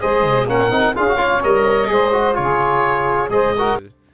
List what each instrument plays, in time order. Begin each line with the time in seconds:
0.00 tuba G#3, trombone G#4, saxophone C5, oboe D#5
0.46 tuba A#3, trombone C#4, saxophone A#4, oboe F#5
0.70 tuba C4, trombone D#4
0.93 tuba C#4, trombone F4, saxophone G#4, oboe F5
1.07 trombone F#4
1.17 trombone F4, saxophone C#5
1.43 tuba G3, trombone A#4, oboe D#5
1.87 tuba G#3, trombone G#4, saxophone C5
2.12 trombone F#4
2.34 tuba C#3, trombone F4, saxophone G#4, oboe C#5
3.29 tuba G#3, trombone G#4, saxophone C5, oboe D#5
3.56 trombone F#4, saxophone A#4